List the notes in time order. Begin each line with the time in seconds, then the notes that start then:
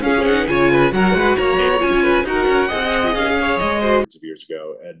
0.00 C#4 G#4 F5
0.25 D#4 F#5
0.47 C#3 F4 C#5 G#5
0.72 B4
0.91 F#3 F#4 A#4 F#5
1.13 G#3 B4
1.36 A#3 C#5 A#5
1.57 B3
1.78 C#4 F4 G#5
2.03 B4
2.24 D#4 F#4 A#4 F#5
2.47 C#4
2.68 C4 G#4 D#5
3.14 C#4 F5
3.40 C#5
3.58 G#3 D#5
3.81 F#4 C5